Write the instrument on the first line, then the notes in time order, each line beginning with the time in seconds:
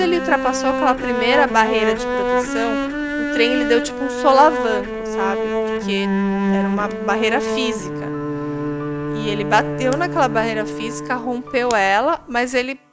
cello
0.00 C4
1.01 B3
1.48 A3
1.96 B3
2.45 C#4
2.90 D4
3.87 B3
4.85 A3
5.81 G3
6.82 A3
7.78 D3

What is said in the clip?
ele ultrapassou aquela primeira barreira de proteção, o trem ele deu tipo um solavanco, sabe? Porque era uma barreira física. E ele bateu naquela barreira física, rompeu ela, mas ele